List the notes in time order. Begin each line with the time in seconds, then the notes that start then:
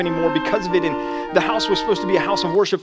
0.00 C4 D#4 C5 A5
0.66 D4 F4 A#4
1.26 D#4 G5
1.63 A5
1.92 D4 F4 A#5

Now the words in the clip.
anymore because of it. And the house was supposed to be a house of worship